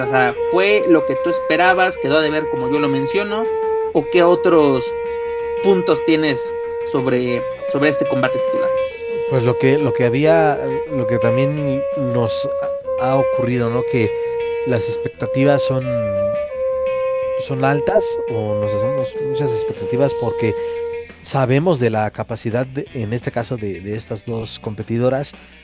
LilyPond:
\new Staff \with { instrumentName = "horn" } { \time 4/4 \tempo 4 = 91 gis'8 ais'8 c''2 ais'4~ | ais'4 a'4 ais'2~ | ais'2. c''8 cis''8~ | cis''8 c''4 ais'2 gis'8 |
ais'8 c''4 cis''2 c''8~ | c''8 ais'2~ ais'8 c''4 | d''4 c''4. ais'4. | c''4 a'4 ais'2 | }